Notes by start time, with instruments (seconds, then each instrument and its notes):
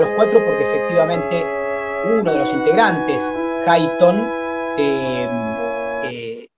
0.00 tuba G#3, trombone G#4, horn C5, trumpet D#5
1.10 tuba C#4, horn C#5, trumpet E5
2.22 tuba D#4, trombone F#4, horn B4, trumpet F#5
2.79 trumpet G#5
3.34 trombone E4, tuba E4
5.02 tuba C#4, horn C#5
5.56 tuba A#3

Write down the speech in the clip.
los cuatro porque efectivamente uno de los integrantes, Hayton, eh, eh,